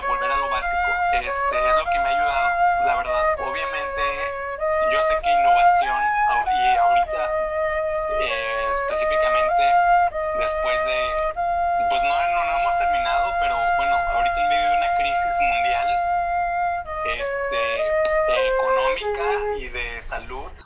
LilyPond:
\new Staff \with { instrumentName = "flute" } { \time 4/4 \tempo 4 = 98 cis''4 f''4 cis''8 dis''8 f''4~ | f''4 dis''8 cis''2 dis''8~ | dis''8 f''4 gis''4 fis''8 f''8 dis''8~ | dis''4. cis''4 dis''4 f''8~ |
f''8 dis''2 f''4.~ | f''1~ | f''2.~ f''8 dis''8 | cis''4 dis''4 c''4 gis'4 | }